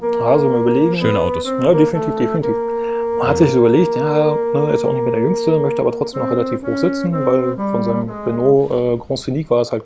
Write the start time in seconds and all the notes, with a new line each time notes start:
0.00 A#3
0.98 B3
1.44 C4
1.72 A#3
1.92 A3
2.40 A#3
6.12 C4
6.62 C#4
7.11 C4
7.56 G3
8.06 G#3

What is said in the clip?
Also mal überlegen. Schöne Autos. Ja, definitiv, definitiv. Man hat sich so überlegt, ja, ne, ist auch nicht mehr der Jüngste, möchte aber trotzdem noch relativ hoch sitzen, weil von seinem Renault äh, Grand Scenic war es halt